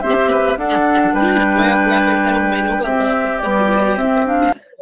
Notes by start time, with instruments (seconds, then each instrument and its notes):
0.00 bassoon C4, clarinet G4, oboe C5, flute E5
0.30 oboe B4
0.57 bassoon D4, clarinet D4, oboe A4, flute F#5
1.13 bassoon G3, oboe B4, flute G5
2.82 bassoon C4, clarinet C4, oboe G4, flute E5
3.38 clarinet G3, bassoon B3, flute D5
3.96 bassoon C4, clarinet C4, flute E5
4.25 clarinet D4, flute F5